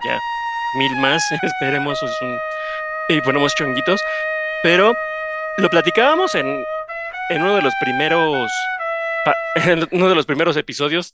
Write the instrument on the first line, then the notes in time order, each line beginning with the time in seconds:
trumpet
0.00 A#5
0.92 G#5
1.39 F#5
1.88 D#5
6.88 E5
7.12 F#5
7.35 G5
8.32 F#5
8.78 E5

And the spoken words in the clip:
ya mil más, esperemos, es un, y ponemos chonguitos, pero lo platicábamos en, en uno de los primeros, en uno de los primeros episodios